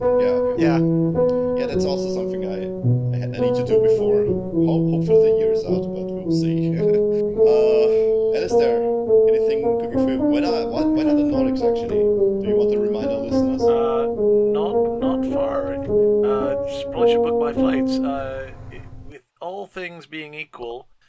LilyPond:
\new Staff \with { instrumentName = "tuba" } { \time 4/4 \tempo 4 = 106 b4 e4 b4 fis4~ | fis4 b,4 b8 a8 gis8 fis8 | e4 a4 fis4 e4 | gis4 a2 ais4 |
a4 ais8 c'8 d'8 ais8 dis'8 d'8 | c'8 ais8 gis8 g8 gis4 cis'8 c'8 | ais4 gis4 ais8 c'8 cis'4 | gis4 cis'4 ais4 c'4 | }